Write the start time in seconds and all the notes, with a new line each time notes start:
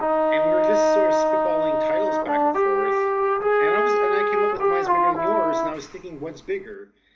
0.00 D#4
2.26 D4
2.54 G4
3.41 G#4
4.59 G4
4.86 F4
5.15 E4